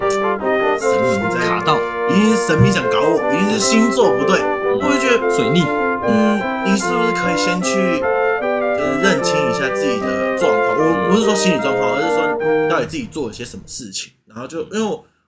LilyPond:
<<
  \new Staff \with { instrumentName = "trumpet" } { \time 4/4 \tempo 4 = 150 d''4 dis''4 f''4. dis''8 | d''2. c''4 | d''4 e''4 d''2 | e''4 f''2 g''4~ |
g''4 f''2 e''4 | f''4 g''8 f''8 e''4 d''4~ | d''4 dis''4 f''4 d''4 | dis''4 f''2 g''4 | }
  \new Staff \with { instrumentName = "horn" } { \time 4/4 ais'8 a'8 g'4 c''4 ais'8 a'8 | ais'2. c''4 | g'1~ | g'4 f'8 g'8 a'4 d''4 |
c''8 ais'8 a'4 b'4 c''4~ | c''4 d''4. c''4. | b'4 c''2 ais'4~ | ais'4 c''4 ais'2 | }
  \new Staff \with { instrumentName = "trombone" } { \time 4/4 g'8 f'8 dis'8 d'8 c'4 f'4~ | f'2.~ f'8 dis'8 | d'4 c'4 b8 c'8 d'8 b8 | c'2 f'2 |
e'4 f'2 g'4 | a'4 g'4. a'16 ais'16 a'4 | g'2 f'2 | dis'2 d'4 ais4 | }
  \new Staff \with { instrumentName = "tuba" } { \time 4/4 g4 c'8 ais8 a8 g8 f4 | ais2. a4 | b4 c'4 g8 a8 b8 g8 | c'8 ais8 a4 d'8 c'8 ais4 |
c'4 f4 d'4 c'4 | a4 b4 c'4 f4 | g4 c'4 a4 ais8 gis8 | g4 gis4 ais4 dis4 | }
>>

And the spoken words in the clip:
一定是神明在卡到，一定是神明想搞我，一定是星座不对。我会觉得水逆。嗯，你是不是可以先去就是认清一下自己的状况？我不是说心理状况，而是说你到底自己做了些什么事情，然后就因为我。